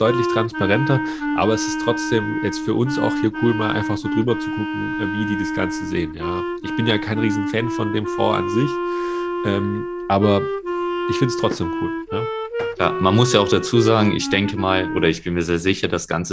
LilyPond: \new Staff \with { instrumentName = "clarinet" } { \time 4/4 \tempo 4 = 127 f'4 dis'4. d'8 dis'4~ | dis'2 d'4 dis'4~ | dis'8 d'8 dis'2.~ | dis'4 f'4 dis'4 d'4 |
e'4 f'2.~ | f'4. g'4 f'4.~ | f'8 e'4 a'4 ais'8 fis'4~ | fis'4 g'8 e'8 cis'8 d'16 e'16 dis'4 | }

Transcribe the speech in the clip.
deutlich transparenter, aber es ist trotzdem jetzt für uns auch hier cool, mal einfach so drüber zu gucken, äh, wie die das Ganze sehen. Ja, ich bin ja kein Riesenfan von dem Fonds an sich, ähm, aber ich finde es trotzdem cool. Ja. Ja, man muss ja auch dazu sagen, ich denke mal, oder ich bin mir sehr sicher, das Ganze